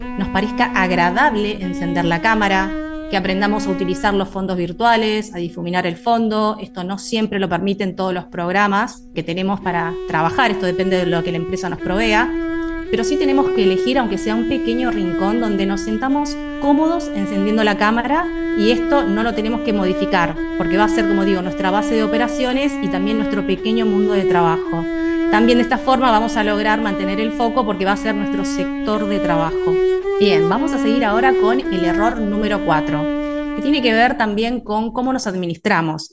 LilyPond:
\new Staff \with { instrumentName = "viola" } { \time 4/4 \tempo 4 = 56 b4. cis'8 dis'4 cis'4 | b1~ | b4 fis'2 e'4 | fis'4 e'2 d'4~ |
d'4 e'4 d'4 e'4 | d'4 cis'4 fis'4 e'4 | d'2 cis'4 d'8 fis'8 | g'8 cis'8 fis'8 e'8 d'2 | }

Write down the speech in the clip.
nos parezca agradable encender la cámara, que aprendamos a utilizar los fondos virtuales, a difuminar el fondo. Esto no siempre lo permiten todos los programas que tenemos para trabajar, esto depende de lo que la empresa nos provea, pero sí tenemos que elegir, aunque sea un pequeño rincón, donde nos sentamos cómodos encendiendo la cámara y esto no lo tenemos que modificar, porque va a ser, como digo, nuestra base de operaciones y también nuestro pequeño mundo de trabajo. También de esta forma vamos a lograr mantener el foco porque va a ser nuestro sector de trabajo. Bien, vamos a seguir ahora con el error número cuatro, que tiene que ver también con cómo nos administramos.